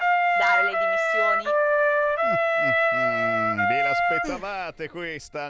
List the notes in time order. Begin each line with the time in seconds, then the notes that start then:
0.00 F5
0.72 E5
1.45 D5
2.17 E5
3.57 F5